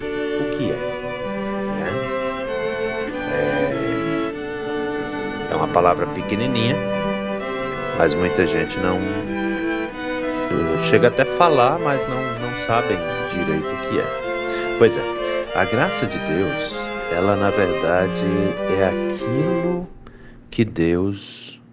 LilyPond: <<
  \new Staff \with { instrumentName = "violin" } { \time 4/4 \tempo 4 = 97 d''2. e''4 | fis''4 g''4 e''4 fis''4~ | fis''2 d''2 | e''4 fis''2 g''4 |
fis''8 e''4. d''4 e''4 | fis''4 g''4 e''4 f''4 | d''4 f''4 g''4 f''4 | dis''4 d''2 c''4 | }
  \new Staff \with { instrumentName = "violin" } { \time 4/4 a'4 b'2 c''4~ | c''4 b'4 a'2~ | a'2 b'2 | c''2 b'2~ |
b'2. c''8 e''8 | d''2 c''2 | ais'8 c''8 d''4 dis''8 d''8 c''4~ | c''2 b'4 g'4 | }
  \new Staff \with { instrumentName = "viola" } { \time 4/4 fis'2 g'2 | a'4 d'4 e'4 d'4~ | d'2. g'4~ | g'4 a'4 dis'4 e'4 |
dis'4 g'4 fis'4 a'8 c''8 | b'8 a'8 g'2 f'4~ | f'4 ais'2 gis'4 | g'4 gis'4 g'8 f'8 e'4 | }
  \new Staff \with { instrumentName = "cello" } { \time 4/4 d'4 b4 g4 c'4 | a4 b4 cis'4 d'4~ | d'4 d4 g2 | c'8 b8 a4 b8 a8 g8 a8 |
b4 e4 b4 a4 | d'8 c'8 b8 g8 c'8 ais8 a4 | ais8 a8 ais8 gis8 g8 dis8 gis8 ais8 | c'4 f4 g4 c4 | }
>>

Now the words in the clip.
o que é, né? É, é uma palavra pequenininha, mas muita gente não eh, chega até falar, mas não não sabem direito o que é. Pois é, a graça de Deus, ela na verdade é aquilo que Deus